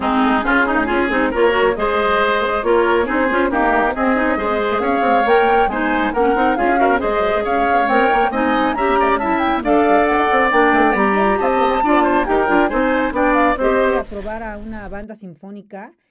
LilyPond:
<<
  \new Staff \with { instrumentName = "flute" } { \time 4/4 \tempo 4 = 137 gis'2. cis''4 | dis''2 cis''4 c''4 | ais'4 dis''2 f''4 | g''4 gis''4 fis''4 f''4 |
dis''4 f''4 g''4 gis''4 | ais''4 a''8 g''8 f''4 fis''4 | g''4 ais''4 a''2 | g''4 gis''4 g''8 f''8 dis''4 | }
  \new Staff \with { instrumentName = "oboe" } { \time 4/4 dis'4 f'8 dis'8 gis'4 ais'4 | c''2 ais'4 gis'4 | g'4 gis'4 c''4 cis''4~ | cis''4 c''4 ais'4 gis'8 ais'8 |
c''4 cis''2 dis''4 | e''8 d''8 e''4 d''2~ | d''2 dis''4 d''8 c''8 | ais'4 c''4 d''4 c''4 | }
  \new Staff \with { instrumentName = "clarinet" } { \time 4/4 c'4 cis'8 dis'8 f'8 dis'8 f'8 fis'8 | gis'2 f'4 dis'8 f'8 | ais4 c'8 dis'8 gis'2 | ais'4 dis'4 cis'8 dis'8 f'8 fis'8 |
gis'2 ais'4 dis'4 | g'4 e'4 a'2 | d'4 g'2 f'4 | g'8 f'8 dis'4 d'4 g'4 | }
  \new Staff \with { instrumentName = "bassoon" } { \time 4/4 gis4 cis4 cis'8 c'8 ais4 | gis2 ais4 c'8 cis'8 | dis'4 c'4 gis4 cis'8 c'8 | ais4 gis4 ais8 c'8 cis'4 |
gis4 cis'4 c'8 ais8 c'4 | cis'2 d'4. c'8 | ais8 a8 g4 c'4 d'4 | dis'8 d'8 c'4 b4 c'4 | }
>>